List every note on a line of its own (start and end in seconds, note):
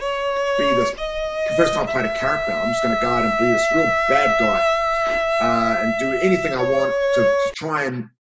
0.00 0.94 C#5
0.97 1.87 D#5
1.87 6.55 E5
6.58 7.52 C#5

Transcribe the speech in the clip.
be this. First time I played a character, I'm just gonna go out and be this real bad guy uh, and do anything I want to, to try and